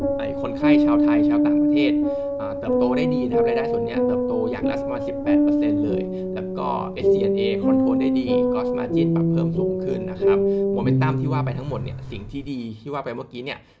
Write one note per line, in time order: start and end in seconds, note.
0.00 0.60 C#4
0.60 2.02 D4
2.02 2.65 C#4
2.66 3.30 B3
3.31 3.94 A#3
3.94 4.58 B3
4.62 5.24 C#4
5.24 5.87 D4
5.87 6.98 F#3
7.02 7.62 G3
7.62 8.26 C4
8.27 8.89 B3
8.89 9.53 E3
9.55 10.19 F#3
10.20 10.82 G3
10.82 11.46 C3